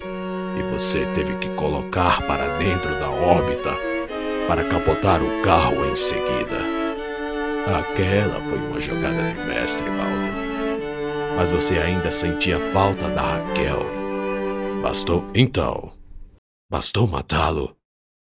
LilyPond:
<<
  \new Staff \with { instrumentName = "violin" } { \time 4/4 \tempo 4 = 125 cis''1 | dis''8 f''4 fis''4 dis''4 cis''8~ | cis''8 dis''4 e''4 cis''4.~ | cis''8 d''4 e''4 fis''4.~ |
fis''2~ fis''8 g''4 fis''8~ | fis''8 e''2 fis''4.~ | fis''2 e''4 d''4 | c''8 b'2.~ b'8 | }
  \new Staff \with { instrumentName = "violin" } { \time 4/4 ais'1 | c''8 cis''2 b'4 cis''8~ | cis''8 gis'2 a'4 cis''8~ | cis''8 b'4 a'2~ a'8~ |
a'2~ a'8 g'8 a'8 b'8~ | b'4. a'2~ a'8~ | a'2.~ a'8 g'8 | a'8 fis'8 g'2. | }
  \new Staff \with { instrumentName = "viola" } { \time 4/4 fis'1~ | fis'8 gis'4 fis'2~ fis'8 | e'8 dis'4 cis'8 dis'8 e'4 fis'8~ | fis'4. e'4 d'4.~ |
d'2~ d'8 e'4 d'8~ | d'4. cis'4 d'4.~ | d'2 cis'4 d'4~ | d'1 | }
  \new Staff \with { instrumentName = "cello" } { \time 4/4 fis1~ | fis8 cis'8 b8 ais4 b4 ais8~ | ais8 c'4 cis'4 a4 ais8~ | ais8 b4 cis'4 d'4.~ |
d'8 d2 e4 b8 | a8 g4 a4 d4.~ | d8 d'4. a8 g8 fis8 e8 | fis8 d8 g2. | }
>>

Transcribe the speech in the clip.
E você teve que colocar para dentro da órbita para capotar o carro em seguida. Aquela foi uma jogada de mestre, Baldo. Mas você ainda sentia falta da Raquel. Bastou, então. Bastou matá-lo.